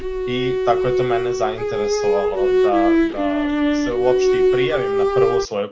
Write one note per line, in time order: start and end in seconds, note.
0.00 1.56 F#4
1.56 2.34 G#4
2.34 2.72 F#4
2.72 3.11 E4
3.17 3.91 D4
3.91 4.69 F#4
4.70 5.45 G4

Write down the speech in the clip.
i tako je to mene zainteresovalo da, da se uopšte i prijavim na prvu svoju